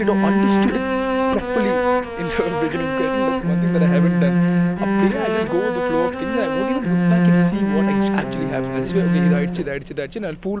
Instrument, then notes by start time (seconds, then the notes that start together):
cello
0.00 G3
0.70 C4
1.39 B3
2.03 A#3
2.72 C4
3.42 F3
4.77 G3
5.12 A3
5.46 B3
6.13 C4
6.84 F3
7.52 G3
8.22 C3
8.87 F3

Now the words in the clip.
it or understood it properly in the beginning because I think that's one thing that I haven't done. A prayer, I'll just go with the flow of things and I won't even look back and see what actually happened. I'll just be okay, idchi, that, idchi, and I'll fool